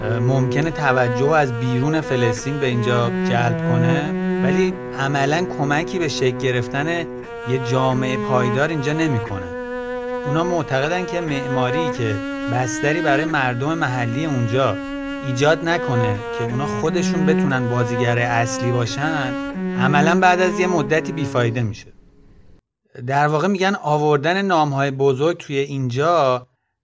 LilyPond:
\new Staff \with { instrumentName = "cello" } { \time 4/4 \tempo 4 = 89 b,4 b4 ais4 b8 ais8 | gis8 fis8 e4 fis4 b,4~ | b,2~ b,8. ais4 gis16~ | gis8. ais4 b2 ais16~ |
ais8. b4 cis'4 dis'4 cis'16~ | cis'2.~ cis'16 b8. | ais8 gis8 fis4 b4 c'4 | cis'4 fis4 gis4 cis4 | }